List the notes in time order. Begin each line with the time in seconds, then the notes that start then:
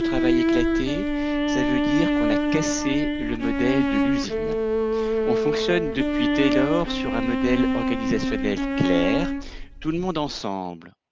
0.00 E4
0.85 D4
3.39 C#4
4.29 A3
5.98 D4
6.85 C4
8.55 C#4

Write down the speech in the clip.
travail éclaté, ça veut dire qu'on a cassé le modèle de l'usine. On fonctionne depuis Taylor sur un modèle organisationnel clair, tout le monde ensemble,